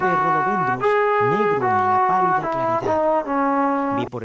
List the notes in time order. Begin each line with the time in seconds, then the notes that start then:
0.00 F#4
0.80 G#4
1.61 F#4
2.42 E4
2.86 D#4
3.25 C#4